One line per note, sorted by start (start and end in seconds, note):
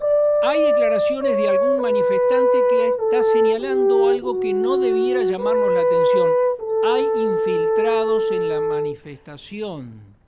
0.00 1.19 D5
1.19 1.78 C#5
1.78 2.98 B4
2.98 3.58 A4
3.58 4.18 G4
4.22 5.38 F#4
5.38 6.58 B4
6.59 8.99 A4